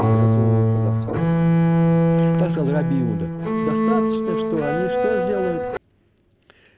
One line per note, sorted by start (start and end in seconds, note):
0.00 1.15 A2
1.16 3.45 E3
3.45 4.59 A3
4.59 5.75 B3